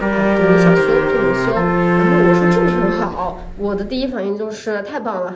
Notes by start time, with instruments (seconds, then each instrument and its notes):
0.00 cello G3, viola G4, trumpet A#4, flute D5
0.39 cello F3
0.75 cello D#3, flute C5
1.15 cello C3
1.54 cello F3, viola F4, trumpet A4